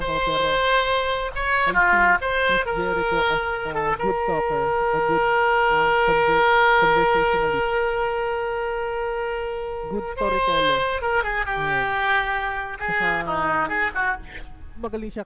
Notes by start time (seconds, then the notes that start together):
0.00 C5
1.35 C#5
1.73 F4
2.21 C5
2.65 A#4
3.74 A4
3.98 A#4
10.16 C5
11.01 A#4
11.23 G#4
11.45 G4
12.79 G#4
13.26 D#4
13.68 G#4
13.94 F#4